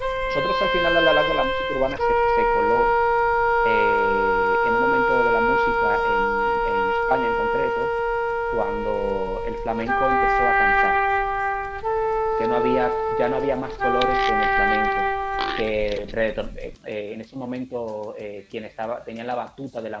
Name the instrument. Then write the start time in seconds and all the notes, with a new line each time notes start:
oboe
0.00 C5
1.99 A#4
9.86 G4
11.82 A4
13.77 G4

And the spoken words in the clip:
nosotros al final, a la larga, la música urbana se, se coló eh, en un momento de la música en, en España en concreto, cuando el flamenco empezó a cansar. Que no había, ya no había más colores que en el flamenco. Que el eh, eh, en ese momento eh, quien estaba, tenía la batuta de la